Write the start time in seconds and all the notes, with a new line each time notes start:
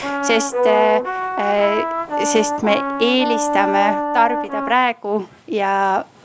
0.01 C#4
0.52 B3
1.04 F#4
1.57 E4
2.08 D4
2.66 C#4
3.17 D4
4.48 C#4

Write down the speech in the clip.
sest sest me eelistame tarbida praegu ja